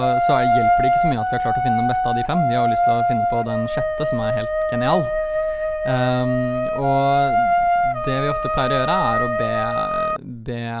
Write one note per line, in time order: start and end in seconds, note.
0.00 1.13 F5
1.14 2.27 F#5
2.30 3.43 F5
3.43 6.80 D#5
6.80 7.93 F5
7.93 10.16 D#5